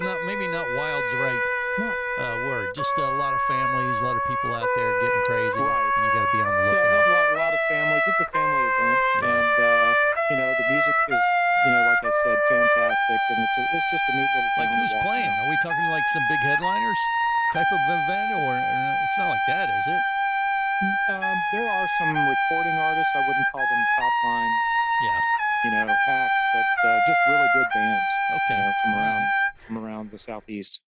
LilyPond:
\new Staff \with { instrumentName = "trumpet" } { \time 4/4 \tempo 4 = 65 b'2. cis''4~ | cis''4 b'4 cis''4 d''4 | e''4 c''4 d''4 e''4 | f''4 d''4 g''2~ |
g''4 gis''4 ais''4 g''4~ | g''2. gis''4 | g''4. gis''8 ais''4. gis''8 | g''4 f''4 g''2 | }